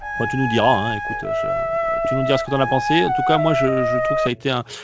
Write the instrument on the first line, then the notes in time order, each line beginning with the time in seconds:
flute
0.00 G#5
1.22 E5
2.46 G#5
3.07 F#5
3.36 E5
3.67 D#5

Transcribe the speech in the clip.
Enfin, tu nous diras, hein, écoute, je... tu nous diras ce que tu en as pensé. En tout cas, moi, je, je trouve que ça a été un.